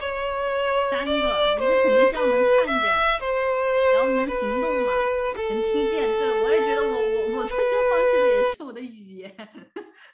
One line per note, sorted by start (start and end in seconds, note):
0.00 1.06 C#5
1.06 1.59 D5
1.59 2.12 C5
2.15 2.66 B4
2.66 3.19 E5
3.19 4.27 C5
4.28 5.35 B4
5.36 7.50 A4
7.50 8.54 B4